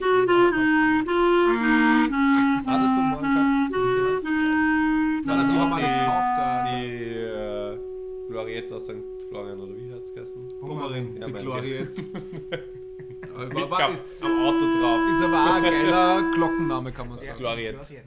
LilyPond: \new Staff \with { instrumentName = "clarinet" } { \time 4/4 \tempo 4 = 114 fis'8 f'8 dis'4 f'4 dis'4 | cis'4 c'4 cis'4 fis'4 | dis'2 cis'4 b4~ | b4 fis'2.~ |
fis'1~ | fis'1~ | fis'2. e'4~ | e'1 | }